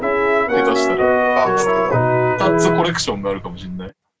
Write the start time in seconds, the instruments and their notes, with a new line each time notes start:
0.00 tuba C#4, trombone E4, horn G#4, trumpet E5
0.47 tuba A#3, trombone C#4, horn F#4, trumpet F#5
0.74 trumpet E5
0.98 tuba B3, trombone F#4, trumpet D#5
1.23 horn B4
1.43 tuba F#3, horn A#4, trumpet C#5
1.66 trombone E4
1.90 tuba B2, trombone D#4, horn F#4, trumpet B4
2.39 tuba E3, trombone E4, horn G#4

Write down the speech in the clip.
下手したら。あ、本当だ。スタッツコレクションがあるかもしれない。